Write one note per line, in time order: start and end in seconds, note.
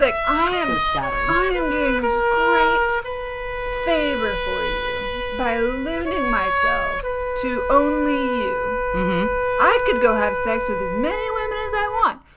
0.00 0.50 E5
0.51 1.01 D#5
1.01 1.51 C#5
1.54 2.01 B4
2.01 3.01 A#4
3.04 6.04 B4
6.05 7.02 C#5
7.02 12.02 B4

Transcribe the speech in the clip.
like, I am so scattered. I am doing this great favor for you by limiting myself to only you. Mm-hmm. I could go have sex with as many women as I want,